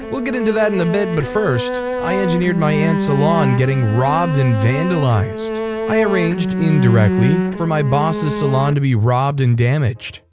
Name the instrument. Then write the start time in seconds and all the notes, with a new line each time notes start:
cello
0.00 A3
1.21 B3
2.43 G3
3.60 C4
5.11 A3
6.32 F#3
7.53 G#3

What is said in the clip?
We'll get into that in a bit, but first, I engineered my aunt's salon getting robbed and vandalized. I arranged, indirectly, for my boss's salon to be robbed and damaged.